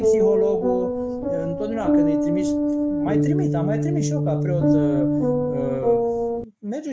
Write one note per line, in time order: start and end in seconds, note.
0.00 0.61 A3
0.62 1.22 B3
1.22 1.83 C#4
1.84 3.06 D4
3.06 4.59 D3
4.60 5.20 D4
5.20 5.81 B3
5.82 6.43 A#3